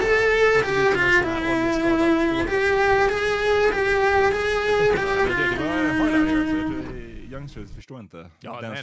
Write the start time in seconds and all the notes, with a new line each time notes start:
0.00 A4
0.62 G4
0.94 F4
1.23 E4
2.47 G4
3.09 G#4
3.71 G4
4.32 G#4
4.96 G4
5.28 F4
5.56 D#4